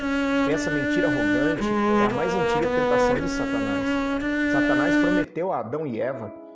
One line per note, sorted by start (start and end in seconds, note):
0.00 0.52 C#4
0.52 1.57 D4
1.59 2.10 G#3
2.10 2.63 A#3
2.63 3.16 B3
3.19 4.21 C#4
4.21 5.24 D4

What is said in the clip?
Essa mentira arrogante é a mais antiga tentação de Satanás. Satanás prometeu a Adão e Eva